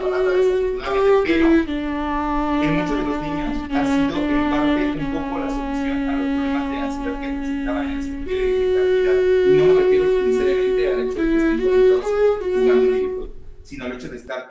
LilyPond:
\new Staff \with { instrumentName = "viola" } { \time 4/4 \tempo 4 = 145 fis'2 g'4 e'4 | d'1~ | d'4 cis'4 d'2 | cis'1~ |
cis'1 | fis'1~ | fis'2. e'4 | fis'4 gis'4 fis'2 | }